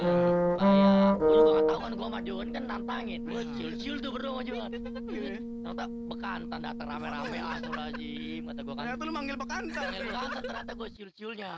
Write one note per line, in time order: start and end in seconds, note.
0.00 0.58 F3
0.59 1.16 G3
1.19 1.75 D#3
1.75 10.97 A#3